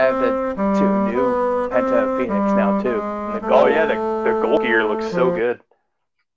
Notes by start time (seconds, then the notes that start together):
0.00 C4
0.56 G3
1.13 B3
1.70 C4
2.27 G3
2.83 G#3
3.41 A3
5.11 F3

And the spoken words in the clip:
have the two new Penta and Phoenix now too. And the oh yeah, the the gold gear looks so good.